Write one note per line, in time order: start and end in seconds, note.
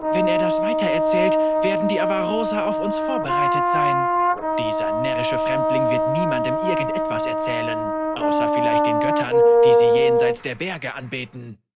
0.00 3.27 D#4
3.27 4.36 F4
4.37 8.19 D#4
8.19 9.27 D4
9.27 10.36 A#3